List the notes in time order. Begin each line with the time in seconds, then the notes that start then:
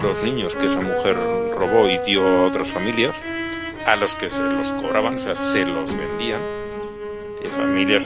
0.00 G#3
0.54 C#4
0.83 B3
1.07 A#3
1.62 B3
2.14 C#4
2.68 D#4
3.21 E4
3.75 D#4
4.29 C#4
4.83 C4
5.34 C#4
5.89 G#3
7.50 C#4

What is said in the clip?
los niños que esa mujer robó y dio a otras familias, a los que se los cobraban, o sea, se los vendían, familias